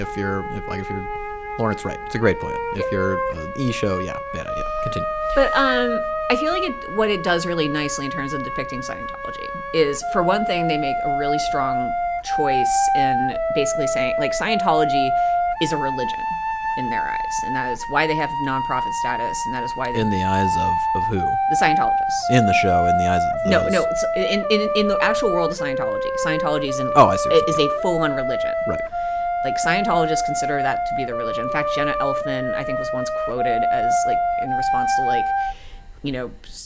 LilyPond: \new Staff \with { instrumentName = "flute" } { \time 4/4 \tempo 4 = 54 gis'2 ais'8 c''8 cis''4 | dis''2 cis''2~ | cis''4 f''2 g''4 | e''4 f''4 a''2 |
ais''2 a''4 g''4 | f''4 e''4 d''4 c''4 | d''4 e''4 f''2 | d''4 dis''4 f''4 g''4 | }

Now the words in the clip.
If you're if like if you're Lawrence Wright, it's a great plan. If you're an E show, yeah, bad idea. Continue. But um, I feel like it, what it does really nicely in terms of depicting Scientology is, for one thing, they make a really strong choice in basically saying, like, Scientology is a religion in their eyes, and that is why they have nonprofit status, and that is why they, In the eyes of of who? the Scientologists. In the show, in the eyes of the No, no. In, in in the actual world of Scientology, Scientology is an Oh, I see is a full on religion. Right. Like Scientologists consider that to be their religion. In fact, Jenna Elfman, I think, was once quoted as like in response to like, you know,